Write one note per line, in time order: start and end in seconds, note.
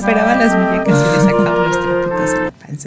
0.00 0.42 G3
0.00 0.43 A#3
0.00 0.85 G4
0.00 0.84 D#5
0.43 0.83 A3
0.43 0.85 C4
0.83 1.66 A#3
0.83 1.05 D4
0.83 1.24 F4
0.83 1.68 D5
1.05 1.26 D#4
1.24 2.10 F4
1.24 2.07 A#4
1.68 2.49 F3
1.68 2.49 C5
2.09 2.49 D#4
2.09 2.49 A4